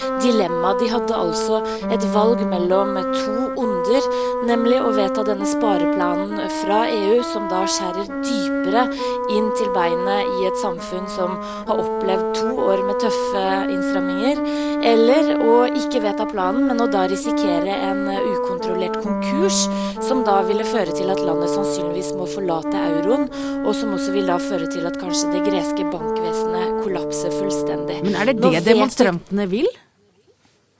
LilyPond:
\new Staff \with { instrumentName = "bassoon" } { \time 4/4 \tempo 4 = 67 c'8 b8 a4 g4 c'4 | b4 c'4 d'4 dis'4 | e'4 cis'4 b2 | gis4 a4 b4 cis'4 |
d'2~ d'16 cis'4 d'8 cis'16~ | cis'16 b8 a8 g4 a4 d8.~ | d4~ d16 d'8. cis'2 | d'4 a4 d2 | }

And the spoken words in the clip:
dilemma. De hadde altså et valg mellom to onder, nemlig å vedta denne spareplanen fra EU, som da skjærer dypere inn til beinet i et samfunn som har opplevd to år med tøffe innstramminger, eller å ikke vedta planen, men å da risikere en ukontrollert konkurs, som da ville føre til at landet sannsynligvis må forlate euroen, og som også vil da føre til at kanskje det greske bankvesenet kollapser fullstendig. Men er det det demonstrantene vil?